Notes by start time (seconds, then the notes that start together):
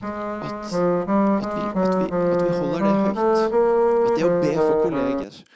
0.02 G#3
0.70 F3
1.06 G3
1.41 G#3
1.73 F#3
2.09 F3
2.78 G3
3.14 A3
3.50 A#3
4.20 F3
4.53 D#3
4.90 C#3